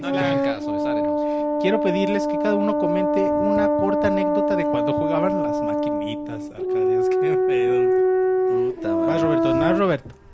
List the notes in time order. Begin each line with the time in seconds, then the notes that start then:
0.00 C#4
0.55 D4
6.58 F#4
8.76 E4